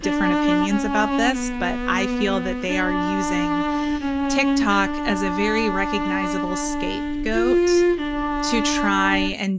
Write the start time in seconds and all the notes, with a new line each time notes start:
0.03 D4
0.68 C#4
1.33 B3
2.68 D4
4.01 C#4
4.68 D4
7.34 F4
7.98 D4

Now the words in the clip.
different opinions about this, but I feel that they are using TikTok as a very recognizable scapegoat to try and